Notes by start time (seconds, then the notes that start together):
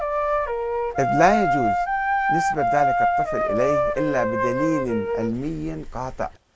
0.00 D5
0.46 A#4
0.94 F5
1.85 G5
2.56 F5
3.25 D#5
3.48 D5
3.95 C5
4.87 A#4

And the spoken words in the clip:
إذ لا يجوز نسبة ذلك الطفل إليه إلا بدليل علمي قاطع.